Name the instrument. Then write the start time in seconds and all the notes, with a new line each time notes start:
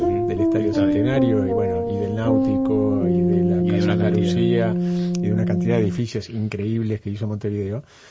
tuba
0.00 F4
0.36 E4
0.73 D4
1.14 C4
1.48 A#3
2.24 C4
2.99 F3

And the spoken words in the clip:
del Estadio Centenario y bueno, y del Náutico y de la Casa Andalucía y de una cantidad de edificios increíbles que hizo Montevideo